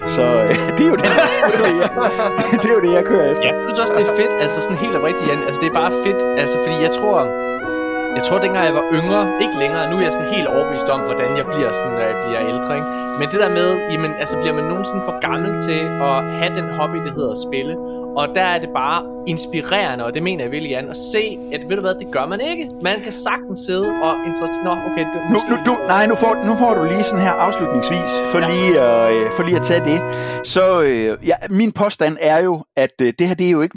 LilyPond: <<
  \new Staff \with { instrumentName = "trumpet" } { \time 4/4 \tempo 4 = 63 e''4 dis''4 cis''4 dis''4 | b'4 cis''4 dis''4. e''8 | fis''4 gis''2 fis''8 e''8 | dis''8 e''8 dis''2. |
e''2 fis''2~ | fis''1~ | fis''4 gis''2. | fis''8 e''8 dis''4 cis''4 b'4 | }
  \new Staff \with { instrumentName = "horn" } { \time 4/4 b'2 ais'2 | gis'4 fis'2. | b'2 e''8 dis''8 cis''8 b'8 | ais'4 b'2.~ |
b'1~ | b'1~ | b'2. cis''4~ | cis''4. b'4 ais'8 fis'4 | }
  \new Staff \with { instrumentName = "trombone" } { \time 4/4 gis'4 fis'2 dis'4~ | dis'4 cis'4 b2 | fis'8 dis'8 e'8 fis'8 gis'4 cis'4 | fis'2 gis'4 a'8 fis'8 |
gis'2 dis'2~ | dis'1~ | dis'4 e'2. | fis'2 e'4 dis'4 | }
  \new Staff \with { instrumentName = "tuba" } { \time 4/4 e4 b4 fis4 g4 | gis4 ais4 b2 | dis'8 b8 e'8 dis'8 cis'8 b8 ais8 gis8 | fis4 b4 gis4 b4 |
e2 b2~ | b1~ | b4 e'4 dis'4 cis'8 b8 | ais4 b4 fis4 b,4 | }
>>